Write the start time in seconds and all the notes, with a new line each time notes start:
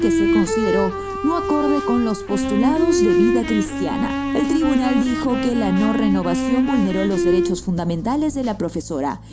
0.00 E4
0.46 A4
0.89 G4
2.28 C4
2.75 F4
3.42 D#4
3.69 C#4
4.60 C4
4.80 C#4
5.05 D#4
5.29 C4
5.52 C#4
6.22 C4
6.64 C#4
6.90 D#4
7.12 F4